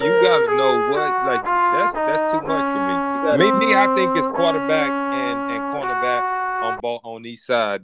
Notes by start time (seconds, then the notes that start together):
0.00 A#4
0.47 G#4
0.95 F#4
1.45 F4
1.94 D#4
2.46 C#4
3.37 C4
4.36 C#4
5.81 F#4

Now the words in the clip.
You gotta know what like that's that's too much for me. Gotta, me, me, I think it's quarterback and and cornerback on both on each side.